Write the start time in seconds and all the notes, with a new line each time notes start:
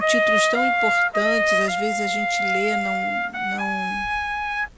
0.00 D#5
0.55 F5
1.13 D#5
1.67 F5
3.33 F#5
3.58 G#5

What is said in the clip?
títulos tão importantes, às vezes a gente lê, não, não